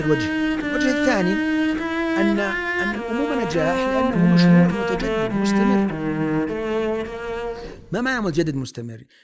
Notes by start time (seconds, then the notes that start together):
0.00 D#4
0.60 D4
1.18 D#4
1.78 E4
2.36 F4
2.94 A#3
3.54 C4
4.14 F3
4.70 A#3
5.01 A3
5.30 G3
5.90 D#3
6.48 A3
7.05 A#3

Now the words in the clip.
الوجه. الوجه الثاني أن أن الأمومة نجاح لأنه مشروع متجدد مستمر. ما معنى متجدد مستمر؟